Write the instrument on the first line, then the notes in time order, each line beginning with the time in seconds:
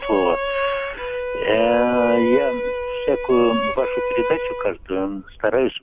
violin
0.00 C#5
0.97 B4
3.29 C#5
3.77 B4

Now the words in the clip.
слово. Э, я всякую вашу передачу каждую стараюсь